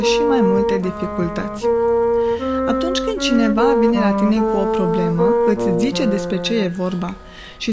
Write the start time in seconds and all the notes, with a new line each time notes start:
0.00 A#3
0.81 G#3
1.60 A#3
2.37 C4
3.15 C#4
3.56 A#3
3.93 G3
4.34 A3
5.16 A#3
5.54 A#2
5.90 F3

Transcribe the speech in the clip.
și mai multe dificultăți. Atunci când cineva vine la tine cu o problemă, îți zice despre ce e vorba și